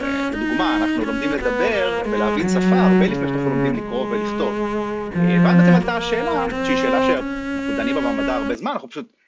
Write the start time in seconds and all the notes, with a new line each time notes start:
0.00 C#4
0.33 D#4
1.04 C#4
1.41 B3
1.71 A#3
2.05 G#3
2.41 F#3
3.07 C#3
3.74 G#3
5.14 F3
5.82 A#3
6.50 C4
7.17 C#4